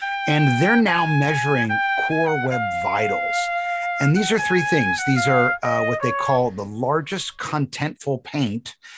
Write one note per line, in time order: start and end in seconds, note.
0.00 0.83 G5
0.85 1.67 G#5
1.68 2.10 G5
2.10 2.27 G#5
2.27 2.48 F#5
2.50 4.14 F5
4.14 4.35 F#5
4.36 4.98 G#5
4.98 5.16 F#5
5.16 5.57 F5
5.62 6.00 D#5
6.00 6.41 C#5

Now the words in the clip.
And they're now measuring core web vitals. And these are three things. These are uh, what they call the largest contentful paint.